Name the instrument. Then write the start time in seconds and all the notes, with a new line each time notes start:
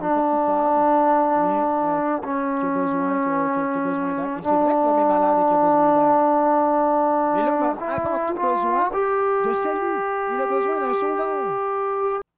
trombone
0.00 D4
2.23 C#4
4.42 D4
7.79 E4
8.35 F4
8.92 G4